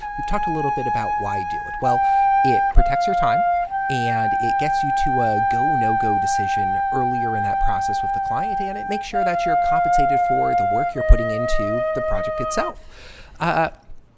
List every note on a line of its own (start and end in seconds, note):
0.00 1.81 G#5
1.81 2.72 G5
2.75 3.65 F5
3.65 9.10 G5
9.12 10.93 F5
10.93 12.75 D#5